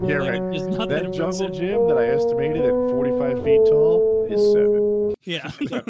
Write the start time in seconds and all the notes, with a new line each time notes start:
0.00 F#3
1.71 A#3
2.56 B3
3.42 A3
4.28 G#3